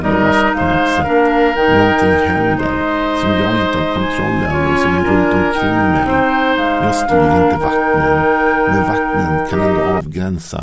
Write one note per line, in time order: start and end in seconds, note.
0.00 0.53 G3
0.00 1.03 D#4
0.00 0.55 A#4
0.00 0.52 D#5
0.53 1.05 G#3
0.53 1.03 C5
0.53 1.55 F5
1.03 1.55 A#3
1.03 1.55 D4
1.03 2.57 A#4
1.55 2.57 D#3
1.55 4.50 D#4
1.55 2.58 G5
2.58 4.50 G#3
2.58 4.49 C5
2.58 3.99 D#5
3.99 5.52 G#5
4.49 5.04 C#4
4.49 5.52 F4
4.49 5.00 C#5
5.03 5.55 D4
5.03 6.06 A#4
5.53 6.04 D#4
5.53 7.06 D#4
5.53 6.56 G5
6.04 6.56 C4
6.04 7.08 C5
6.56 7.08 G#3
6.56 7.59 F5
7.06 7.58 A#3
7.06 7.57 D4
7.06 10.01 A#4
7.58 9.50 D#3
7.58 9.49 D#4
7.58 9.51 G5
9.49 10.01 D#4
9.49 10.00 G4
9.49 10.01 D#5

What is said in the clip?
låst på något sätt. Någonting händer som jag inte har kontroll över och som är runt omkring mig. Jag styr inte vattnen. Men vattnen kan ändå avgränsa